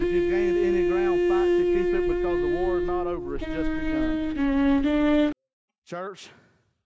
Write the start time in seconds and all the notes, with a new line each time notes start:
0.00 F4
3.41 D#4
4.36 C#4
4.84 D4